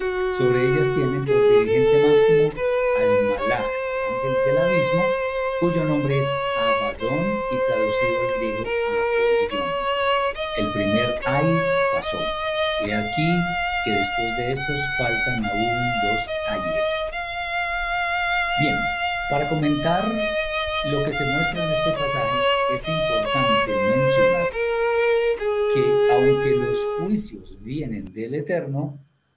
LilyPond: \new Staff \with { instrumentName = "violin" } { \time 4/4 \tempo 4 = 71 fis'4. gis'8 a'4 b'4 | cis''16 c''2. cis''8.~ | cis''16 c''2 ais'4 cis''8.~ | cis''16 dis''4 cis''4 dis''4 f''8.~ |
f''4~ f''16 fis''4 f''4 dis''8.~ | dis''16 f''2. dis''8.~ | dis''4 f''8 dis''8 cis''4 dis''8 cis''8 | c''4 ais'4 gis'2 | }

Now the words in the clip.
Sobre ellas tienen por dirigente máximo al Malach, al ángel del abismo, cuyo nombre es Abadón y traducido al griego Apolión. El primer ay pasó. Y aquí que después de estos faltan aún dos ayes. Bien, para comentar lo que se muestra en este pasaje, es importante mencionar que aunque los juicios vienen del Eterno,